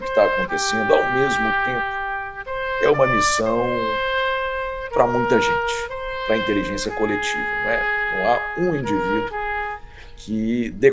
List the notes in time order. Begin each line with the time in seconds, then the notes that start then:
0.00 C5
0.48 G4
2.46 C5
2.93 D5
3.45 C5
4.91 A#4
5.89 C5
6.88 G#4
8.83 A#4
9.30 G#4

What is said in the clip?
o que está acontecendo ao mesmo tempo é uma missão para muita gente, para a inteligência coletiva. Não, é? não há um indivíduo que dê